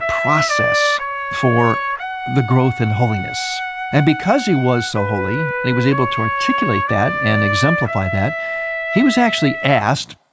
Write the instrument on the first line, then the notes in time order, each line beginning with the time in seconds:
trumpet
0.00 E5
0.48 D5
0.98 C#5
1.99 F#5
4.94 B4
5.91 C#5
6.88 D5
7.87 E5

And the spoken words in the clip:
process for the growth in holiness. And because he was so holy and he was able to articulate that and exemplify that, he was actually asked,